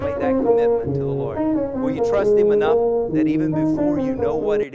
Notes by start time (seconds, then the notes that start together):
0.00 C#4
0.20 C4
0.45 A#3
0.85 C#3
1.35 D#4
1.54 C#4
1.73 C4
1.97 A#3
2.20 G#3
2.64 A#3
3.08 D#3
3.52 D#4
3.77 D4
3.96 C4
4.18 A#3
4.40 G#3